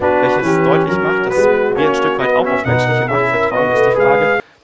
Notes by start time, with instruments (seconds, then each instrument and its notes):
0.00 tuba B3, trombone D4, horn F#4, trumpet B4
0.41 tuba E3, trombone C#4, horn G4
0.87 tuba F#3, horn F#4, trumpet A#4
1.29 trombone B3, trumpet B4
1.36 tuba G#3
1.75 tuba A#3, trombone C#4, trumpet C#5
2.19 trombone B3, tuba B3, trumpet D#5
2.44 trombone C#4, trumpet E5
2.65 tuba B2, trombone D#4, horn B4, trumpet F#5
2.87 horn A#4
3.07 tuba C#4, trombone E4, horn G#4, trumpet E5
3.31 horn A#4
3.50 tuba B3, trombone F#4, horn B4, trumpet D#5
3.73 tuba A3
3.94 tuba G#3, trombone G#4, trumpet F5